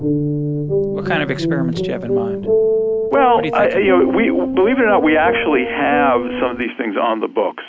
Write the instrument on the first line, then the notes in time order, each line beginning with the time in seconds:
tuba
0.00 D3
0.68 G3
1.04 F#3
1.38 E3
1.75 F#3
2.07 G3
2.45 A3
3.12 A#3
3.85 C4
4.53 C#4
4.87 B3
5.23 A#3
5.89 B3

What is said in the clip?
What kind of experiments do you have in mind? Well, you, I, you, know, we believe it or not, we actually have some of these things on the books.